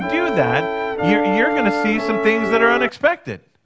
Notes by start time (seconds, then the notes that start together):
0.00 C#4 E4 A4 G5
0.96 D4 F5
1.93 A3 C#4 E5
2.41 G4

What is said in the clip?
do that, you're, you're going to see some things that are unexpected.